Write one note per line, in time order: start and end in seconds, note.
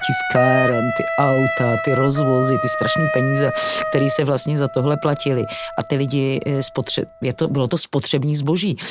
0.00 0.35 F#5
0.35 0.70 D#5
0.71 2.12 E5
2.15 4.24 D#5
4.24 7.74 E5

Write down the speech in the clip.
tiskáren, ty auta, ty rozvozy, ty strašné peníze, které se vlastně za tohle platili. A ty lidi, eh, spotře- je to, bylo to spotřební zboží.